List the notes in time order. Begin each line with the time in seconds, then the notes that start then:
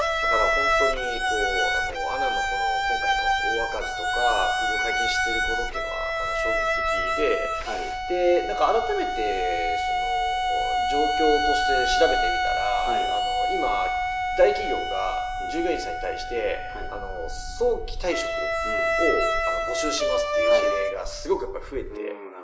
0.00 E5
0.96 F#5
1.94 G5
3.80 F#5
5.73 E5
7.65 F#5
18.10 E5
19.99 D5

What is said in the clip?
だから本当に、こう、あの、アナのこの、今回の大赤字とか、副業解禁してることっていうのは、あの、衝撃的で、はい。で、なんか改めて、その、状況として調べてみたら、はいあの、今、大企業が従業員さんに対して、はい。あの、早期退職うん。をあの募集しますっていう事例がすごくやっぱり増えて。